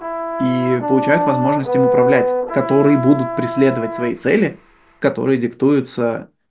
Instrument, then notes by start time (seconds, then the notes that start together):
trombone
0.00 E4
0.80 D4
1.64 B3
2.49 E4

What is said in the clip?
и получают возможность им управлять, которые будут преследовать свои цели, которые диктуются